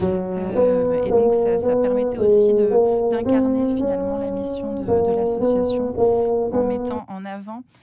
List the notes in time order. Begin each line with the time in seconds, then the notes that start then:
0.00 F#3
0.55 B3
1.10 A#3
1.62 B3
2.17 G#3
2.70 A#3
3.25 C4
3.79 C#4
4.87 A#3
5.40 B3
5.97 A#3
6.52 B3